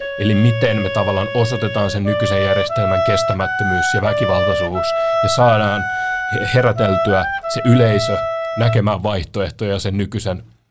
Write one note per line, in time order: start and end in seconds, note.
0.00 2.00 C#5
2.04 2.68 D5
2.68 3.36 E5
3.38 4.02 F#5
4.02 4.69 D5
4.73 5.39 E5
5.39 6.74 F#5
6.75 7.07 E5
7.07 7.23 F#5
7.23 7.39 G5
7.42 8.77 E5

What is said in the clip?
eli miten me tavallaan osoitetaan sen nykyisen järjestelmän kestämättömyys ja väkivaltaisuus ja saadaan heräteltyä se yleisö näkemään vaihtoehtoja sen nykyisen,